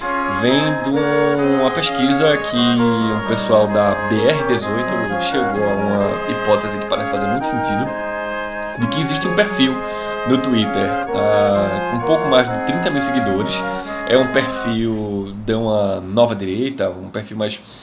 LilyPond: <<
  \new Staff \with { instrumentName = "flute" } { \time 4/4 \tempo 4 = 130 cis''4 gis''4 fis''2 | f''4 dis''4 cis''2 | c''4 cis''4 dis''4 f''4 | gis''4 dis''2 f''4 |
g''4 gis''2.~ | gis''4 dis''2 f''4 | fis''4 gis''4 fis''2 | f''4 dis''8 f''16 fis''16 dis''2 | }
  \new Staff \with { instrumentName = "oboe" } { \time 4/4 gis'2 cis''4 dis''4~ | dis''8 cis''4 c''8 ais'2 | gis'4. g'8 gis'4. fis'8 | gis'8 ais'8 c''2 cis''8 c''8 |
ais'4 c''2 cis''4~ | cis''4 c''2 cis''8 c''8 | cis''4 c''4 cis''4 gis'4~ | gis'4 ais'4 gis'4. fis'8 | }
  \new Staff \with { instrumentName = "trombone" } { \time 4/4 f'4 dis'4 ais'4 gis'4~ | gis'4. fis'8 f'4 dis'4~ | dis'4 cis'4 c'4 cis'4~ | cis'4 gis'2. |
dis'2. f'8 fis'8 | gis'1 | cis'8 dis'8 f'2 dis'4 | cis'2. c'4 | }
  \new Staff \with { instrumentName = "bassoon" } { \time 4/4 cis'4 c'4 ais4 c'4 | cis'4 gis4 ais8 gis8 g4 | gis4 ais4 gis8 fis8 f8 dis8 | f8 fis8 gis2 cis'4 |
dis'4 gis2 cis'4 | f8 fis8 gis2 cis'4 | ais4 f4 ais4 c'4 | cis'4 fis4 gis2 | }
>>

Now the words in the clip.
vem de uma pesquisa que um pessoal da BR18 chegou a uma hipótese que parece fazer muito sentido, de que existe um perfil no Twitter uh, com pouco mais de 30 mil seguidores. É um perfil de uma nova direita, um perfil mais